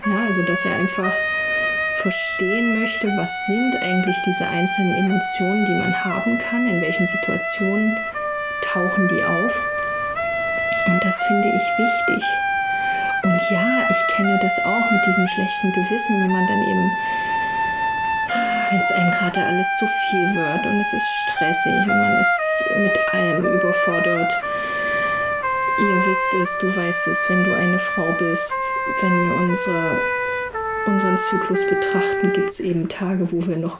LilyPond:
\new Staff \with { instrumentName = "trumpet" } { \time 4/4 \tempo 4 = 59 cis''4 dis''4 e''4 fis''4 | g''4 fis''4 e''2 | d''2 e''4 f''4 | g''4 e''4 f''4 gis''4 |
a''2 f''4 g''4 | gis''4 g''8 f''8 dis''4 d''8 dis''16 f''16 | d''4 c''4 d''2 | c''4 b'4 a'4 g'4 | }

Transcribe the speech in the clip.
Ja, also dass er einfach verstehen möchte, was sind eigentlich diese einzelnen Emotionen, die man haben kann, in welchen Situationen tauchen die auf. Und das finde ich wichtig. Und ja, ich kenne das auch mit diesem schlechten Gewissen, wenn man dann eben, wenn es einem gerade alles zu viel wird und es ist stressig und man ist mit allem überfordert. Ihr wisst es, du weißt es, wenn du eine Frau bist, wenn wir unsere, unseren Zyklus betrachten, gibt es eben Tage, wo wir noch